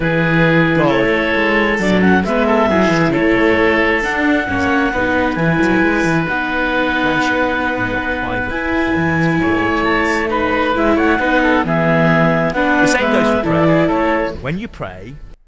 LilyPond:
<<
  \new Staff \with { instrumentName = "clarinet" } { \time 4/4 \tempo 4 = 134 b'2 cis''2 | d''8 fis''8 e''2 cis''4~ | cis''4 fis''2. | gis''2 fis''2~ |
fis''2. gis''4~ | gis''2 a''4 b''4 | e''8 fis''4. e''2 | fis''4 e''4 d''4 cis''4 | }
  \new Staff \with { instrumentName = "oboe" } { \time 4/4 gis'2 a'2~ | a'4 b'8 a'8 gis'4 a'4~ | a'2 cis''4 b'4~ | b'1~ |
b'1~ | b'4 cis''2 b'4~ | b'8 cis''8 b'8 a'8 gis'2 | b'2 a'8 gis'8 a'4 | }
  \new Staff \with { instrumentName = "viola" } { \time 4/4 e'1 | d'8 cis'8 b4 e'2~ | e'4 d'4 cis'4 dis'4 | e'2 dis'2~ |
dis'2. e'4~ | e'2. dis'4 | e'4 dis'4 b2 | d'4 b4 e'2 | }
  \new Staff \with { instrumentName = "cello" } { \time 4/4 e2 a4 gis4 | fis4 gis4 fis8 e8 a4~ | a4 d'4 ais4 b4 | e8 fis8 gis8 e8 b2~ |
b2. e'4 | e4 a2. | gis8 a8 b4 e2 | b4 gis4 e4 a4 | }
>>